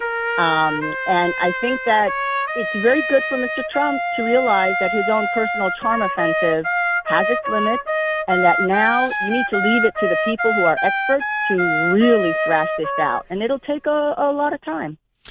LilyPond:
\new Staff \with { instrumentName = "trumpet" } { \time 4/4 \tempo 4 = 145 ais'2 c''2~ | c''4 cis''4 dis''2~ | dis''4 f''2.~ | f''2 cis''4 dis''4 |
f''4 dis''4 cis''4 dis''4 | f''4 g''4 gis''8 g''8 f''4 | dis''4 f''4 g''4 gis''4 | f''4 dis''2 cis''4 | }